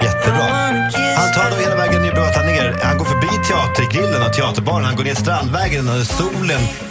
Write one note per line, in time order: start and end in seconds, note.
0.00 0.30 D5
0.32 0.92 G5
0.93 1.53 F5
1.56 2.11 D5
2.11 2.71 D#5
2.72 3.02 D5
3.04 3.94 C5
3.94 4.54 D5